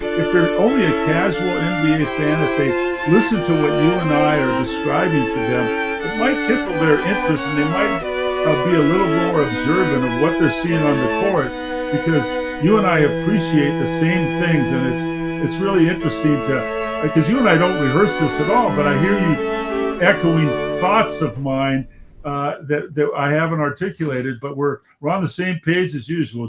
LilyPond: <<
  \new Staff \with { instrumentName = "violin" } { \time 4/4 \tempo 4 = 90 d''4 e''4 f''4 g''4 | a''4 g''2 a''4 | g''4 fis''4 g''4 fis''8 e''8 | d''4 e''4 fis''4 gis''4 |
a''4 fis''2 gis''4~ | gis''1 | e''2 fis''2 | e''2 d''2 | }
  \new Staff \with { instrumentName = "violin" } { \time 4/4 a'2~ a'8 f''8 c''4~ | c''4 d''4 c''8 ais'8 a'4~ | a'2 b'4 cis''4 | b'4. a'8 b'2 |
cis''4 b'2.~ | b'1 | cis''2 d''4 fis'4 | b'4 a'8 g'8 fis'2 | }
  \new Staff \with { instrumentName = "viola" } { \time 4/4 f'4 e'4 d'4 g'4 | f'8 e'8 f'4 e'2~ | e'4 d'2 cis'4 | fis'4 e'4 b4 e'4~ |
e'4 dis'2 e'4~ | e'1~ | e'4 a'2 d'4~ | d'4 cis'4 a2 | }
  \new Staff \with { instrumentName = "cello" } { \time 4/4 d'4 cis'4 d'4 e'4 | f'4 ais4 c'4 cis'4~ | cis'4 d'4 b4 ais4 | b4 cis'4 dis'4 e'4 |
a4 b2 e4~ | e1 | a2 d'4 b8 a8 | g4 a4 d2 | }
>>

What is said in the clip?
If they're only a casual NBA fan, if they listen to what you and I are describing for them, it might tickle their interest and they might uh, be a little more observant of what they're seeing on the court because you and I appreciate the same things, and it's it's really interesting to because uh, you and I don't rehearse this at all, but I hear you echoing thoughts of mine uh, that that I haven't articulated, but we're we're on the same page as usual,